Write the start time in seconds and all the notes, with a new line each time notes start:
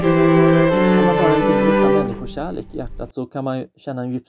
0.00 E3 E4 G4 C5
0.69 F#3 D4 A4
1.06 D3
1.38 G3 B4
1.76 G4